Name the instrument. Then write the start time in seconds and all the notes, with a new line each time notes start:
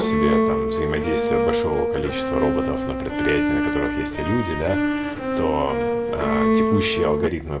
double bass
0.00 A3
1.02 A#3
2.07 C4
3.09 D4
4.13 D#4
4.65 D4
5.17 C4
5.68 A#3
6.21 A3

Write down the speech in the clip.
себе там взаимодействие большого количества роботов на предприятии, на которых есть и люди, да, то э, текущие алгоритмы